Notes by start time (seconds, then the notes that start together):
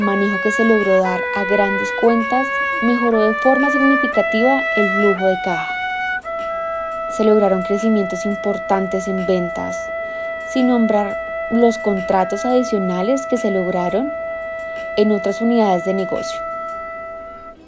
0.00 C#5
1.03 B4
2.07 C#5
3.12 D5
4.13 E5
5.17 F#5
6.23 E5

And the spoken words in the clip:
manejo que se logró dar a grandes cuentas mejoró de forma significativa el flujo de caja. Se lograron crecimientos importantes en ventas, sin nombrar los contratos adicionales que se lograron en otras unidades de negocio.